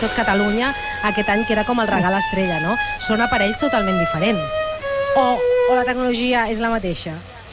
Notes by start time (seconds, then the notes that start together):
0.00 F#5
0.60 G#5
1.80 A5
2.39 G#5
2.98 F#5
3.59 E5
4.18 D#5
4.81 C#5
5.35 B4